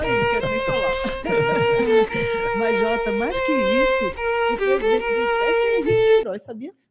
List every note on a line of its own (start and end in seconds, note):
0.02 0.40 A#4
0.40 1.23 C5
1.25 1.86 A#4
1.86 2.06 A4
2.08 3.30 A#4
3.30 4.13 C5
4.16 4.58 A#4
4.59 4.79 G4
4.81 4.99 A4
4.99 5.82 A#4
5.85 6.23 A4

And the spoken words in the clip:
aí, não quero nem falar. Mas, Jota, mais que isso, o presidente do ITERP é Henrique Queiroz, sabia?